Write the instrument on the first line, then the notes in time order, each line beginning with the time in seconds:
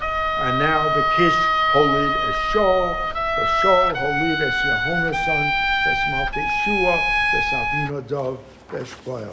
oboe
0.00 D#5
3.14 E5
3.94 F#5
5.11 G5
6.32 G#5